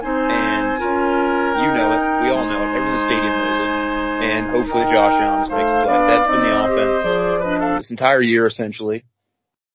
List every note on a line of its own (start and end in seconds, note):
0.00 0.81 C4
0.00 0.78 D#4
0.00 0.79 C5
0.00 1.54 G#5
0.78 1.56 C#4
0.78 1.56 F4
0.78 2.35 A#4
1.54 5.84 D#4
1.54 2.34 D#4
1.54 2.32 G5
2.33 4.68 G#3
2.33 4.67 C5
2.33 4.67 G#5
4.67 5.47 D#4
4.67 5.45 A#4
4.67 5.48 G5
5.49 5.87 A3
5.49 5.87 C5
5.49 6.27 F5
5.86 6.25 B3
5.86 6.23 D4
5.86 6.63 D5
6.23 7.03 C4
6.23 6.62 D#4
6.23 7.04 D#5
6.63 7.01 G4
6.63 7.39 C5
7.01 7.81 F3
7.01 7.40 G#4
7.01 7.42 D5
7.39 7.81 D4
7.39 7.58 B4
7.39 7.60 D#5
7.60 7.79 A4
7.60 7.80 F5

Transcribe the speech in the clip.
And you know it. We all know it. Everyone in the stadium knows it. And hopefully Josh Allen just makes a play. That's been the offense uh, this entire year, essentially.